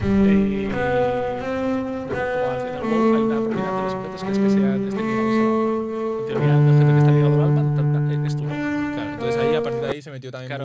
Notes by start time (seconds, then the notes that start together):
0.00 G3
0.72 B3
1.39 C4
2.13 B3
2.82 A3
3.55 F#3
4.25 G3
4.95 A3
6.39 D3
8.49 D4
9.18 A#3